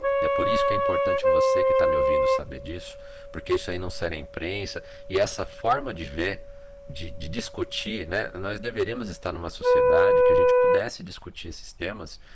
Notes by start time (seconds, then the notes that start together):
0.00 C#5
1.21 C5
2.40 C#5
9.62 B4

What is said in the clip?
é por isso que é importante você que está me ouvindo saber disso, porque isso aí não será imprensa, e essa forma de ver, de, de, discutir, né? nós deveríamos estar numa sociedade que a gente pudesse discutir esses temas